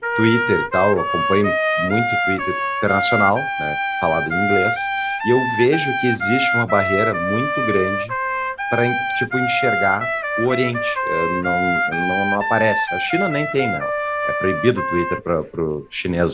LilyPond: \new Staff \with { instrumentName = "trumpet" } { \time 4/4 \tempo 4 = 126 ais'4. c''8 cis''4 dis''4 | f''4 cis''4 f''4 g''4~ | g''4 f''4 g''4 a''4 | g''4 f''4 e''4 d''4~ |
d''4 c''4 g''4. f''8~ | f''4 e''8 d''8 e''8 d''8 c''4 | f''4 g''4 a''4 g''8 f''8 | e''8 f''8 d''2 c''4 | }